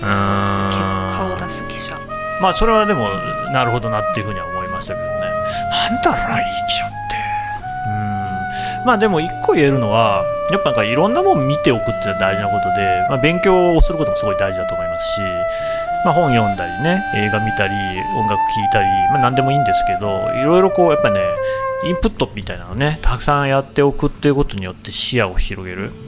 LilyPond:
\new Staff \with { instrumentName = "flute" } { \time 4/4 \tempo 4 = 87 cis''2. dis''4~ | dis''4 f''8 dis''8 cis''4 dis''4 | f''2 gis''4 fis''4~ | fis''2 d''2~ |
d''4 e''4 f''4 e''4 | d''4 e''2 f''4 | g''2 a''4 g''4 | f''4 e''4 d''4 c''4 | }